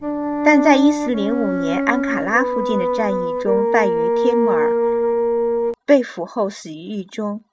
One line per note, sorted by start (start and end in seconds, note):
0.00 1.11 D4
1.11 2.26 C#4
2.30 3.44 B3
3.44 5.74 A#3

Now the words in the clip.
但在一四零五年安卡拉附近的战役中败于帖木儿。被俘后死于狱中。